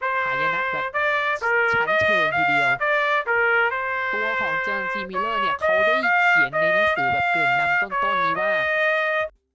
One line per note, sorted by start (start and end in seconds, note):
0.01 0.93 C5
0.93 1.39 D5
1.41 1.86 A#4
1.86 2.31 D#5
2.31 2.78 F5
2.79 3.26 D5
3.26 3.71 A#4
3.71 5.10 C5
5.13 5.59 C#5
5.60 6.02 D#5
6.02 6.48 F5
6.52 6.95 D#5
6.95 7.88 F5
7.90 8.35 C#5
8.35 9.28 D#5